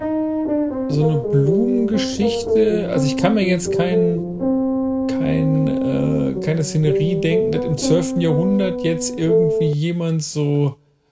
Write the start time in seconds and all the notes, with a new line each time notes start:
0.00 D#4
0.47 D4
0.70 C4
1.00 A#3
1.22 G#3
1.44 G3
1.92 C4
2.20 A#3
2.45 A3
2.69 F3
2.92 C4
3.40 F3
3.65 G3
3.90 A3
4.14 F3
4.39 C4
6.33 F#3
6.85 G3
7.29 A3
7.53 B3
7.81 C4
8.27 B3
9.27 A3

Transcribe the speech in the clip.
so eine Blumengeschichte, also ich kann mir jetzt kein, kein, äh, keine Szenerie denken, dass im 12. Jahrhundert jetzt irgendwie jemand so,